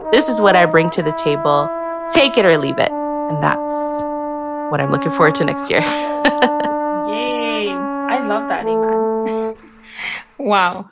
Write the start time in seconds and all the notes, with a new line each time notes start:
0.00 D#4
0.96 E4
2.87 D4
4.76 C#4
5.74 D4
7.63 C#4
8.60 A3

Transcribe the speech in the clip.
This is what I bring to the table. Take it or leave it. And that's what I'm looking forward to next year. Yay. I love that, Iman. wow.